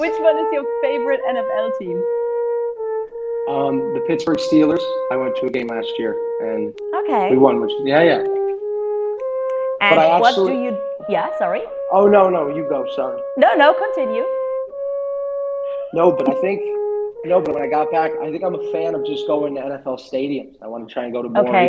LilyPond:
\new Staff \with { instrumentName = "horn" } { \time 4/4 \tempo 4 = 98 a'4 ais'4 c''4 ais'4~ | ais'8 a'8 ais'2 c''4~ | c''4 ais'2 gis'4~ | gis'4 g'4 gis'4 c''4 |
cis''2 dis''4 cis''4~ | cis''2 c''2 | cis''2 c''4 gis'4 | ais'2 gis'2 | }